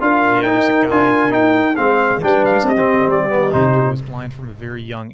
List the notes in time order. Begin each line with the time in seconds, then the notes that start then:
0.00 D4 F4 A#4 F5
0.42 D#4 G5
0.90 D4 F4 G#5
1.30 D#4 G5
1.75 G#3 C4 C5 F5
2.21 G3 D4 B4 G5
2.45 F5
2.62 C4 G4 D#5
2.76 C4
3.07 G3 D5
3.29 B3
3.51 C3 D#4 C5